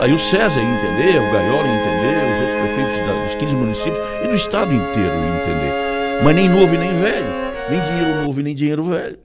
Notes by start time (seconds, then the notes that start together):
0.00 G#3 D#4 C5 G#5
3.77 G#4 D#5
4.53 C#4 C#5 F5
7.16 C4
7.53 A#3 A#4 F#5